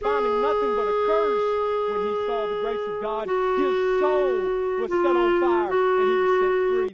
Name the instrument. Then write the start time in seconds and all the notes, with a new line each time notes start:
clarinet
0.01 G#4
3.25 F#4
4.88 F4
5.68 F#4